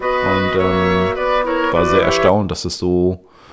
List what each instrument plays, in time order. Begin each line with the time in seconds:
0.00 bassoon B3, clarinet F#4, oboe B4, flute D#5
0.58 bassoon A#3, oboe C#5, flute E5
1.15 bassoon B3, oboe B4, flute D5
1.43 clarinet E4, oboe A#4, flute C#5
1.72 bassoon E3, clarinet F#4, oboe B4, flute D5
2.02 clarinet G4, oboe C#5, flute E5